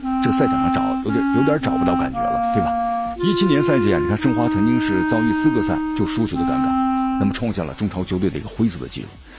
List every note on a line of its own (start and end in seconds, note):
0.00 1.04 C4
1.04 1.57 C#4
1.57 2.10 C4
2.11 3.16 A#3
3.16 4.17 F4
4.17 6.27 D#4
6.31 7.36 C4